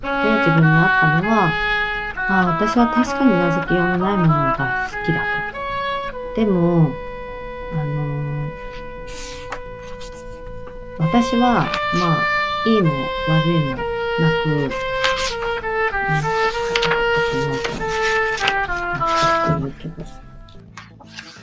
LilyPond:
\new Staff \with { instrumentName = "oboe" } { \time 4/4 \tempo 4 = 98 cis'4 fis'4 gis'4. fis'8 | e'8 dis'8 cis'4 fis'8 dis'8 e'8 fis'8 | gis'4 cis''4 b'2~ | b'1~ |
b'2 c''4 d''4~ | d''4 c''4. ais'4. | c''4 ais'8 a'8 g'8 a'8 ais'4~ | ais'4 a'4 g'8 f'8 e'4 | }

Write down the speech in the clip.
て自分にあったのはあ私は確かに名付けようのないものが好きだと。でもあの私はまあいいも悪いもなくなんか書くとノート話しているけど、